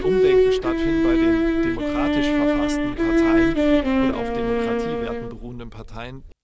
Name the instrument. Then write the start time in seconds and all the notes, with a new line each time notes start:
viola
0.00 F#4
0.64 E4
1.78 D4
2.97 E4
3.55 D4
3.83 C4
4.14 A#3